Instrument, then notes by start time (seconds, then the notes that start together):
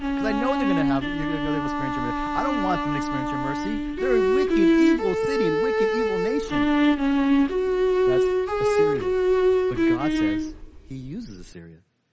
viola
0.00 C#4
1.00 D4
3.97 F#4
4.49 E4
4.98 A4
6.50 D4
6.97 C#4
7.49 F#4
8.47 G#4
9.00 F#4
9.76 E4
9.99 D#4